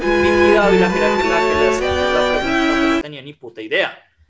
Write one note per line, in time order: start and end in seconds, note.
0.00 0.62 G#3
0.00 0.60 F4
0.00 0.61 B4
0.00 0.59 G#5
0.59 0.90 F#3
0.59 2.42 F#4
0.59 0.89 A4
0.59 1.80 A5
0.89 1.20 G#3
0.89 1.19 B4
1.22 1.79 A3
1.22 1.81 C#5
1.79 2.39 B3
1.79 2.41 D5
1.79 3.01 G5
2.40 3.01 C#4
2.40 3.01 E4
2.40 3.01 E5